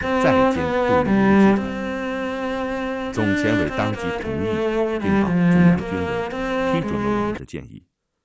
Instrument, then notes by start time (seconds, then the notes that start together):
cello
0.02 C4
0.55 B3
1.06 G3
1.56 C4
3.15 D4
3.68 C4
3.93 A#3
4.22 A3
5.00 G3
5.26 F3
5.78 A#3
6.31 C4
6.82 G#3